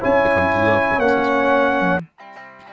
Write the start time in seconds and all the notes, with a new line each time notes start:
0.00 C#4 E4 C#5 G#5
0.98 A#3 C#4 F#5